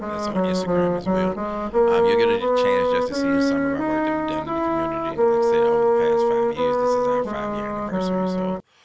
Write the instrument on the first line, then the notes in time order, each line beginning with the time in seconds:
bassoon
0.00 G#3
0.33 F#3
0.65 F3
1.04 F#3
1.35 G#3
1.72 A#3
2.39 B3
3.09 C#4
3.77 D#4
4.45 E4
5.16 A#3
6.55 B3
7.24 G#3
7.90 F#3